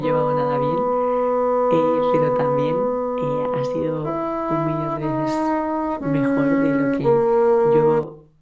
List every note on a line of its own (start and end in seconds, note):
0.00 4.00 B3
4.04 5.00 E4
5.00 6.00 D#4
6.00 7.00 C#4
7.02 8.02 A#3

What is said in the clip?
llevado nada bien, eh, pero también eh, ha sido un millón de veces mejor de lo que yo